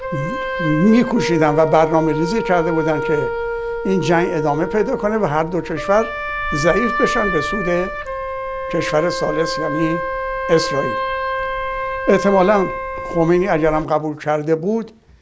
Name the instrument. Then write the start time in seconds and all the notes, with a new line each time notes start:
oboe
0.00 C5
1.14 A#4
5.75 D5
8.05 C5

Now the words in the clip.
میکوشیدن و برنامه ریزی کرده بودن که این جنگ ادامه پیدا کنه و هر دو کشور ضعیف بشن به سود کشور سالس یعنی اسرائیل. احتمالا خمینی اگرم قبول کرده بود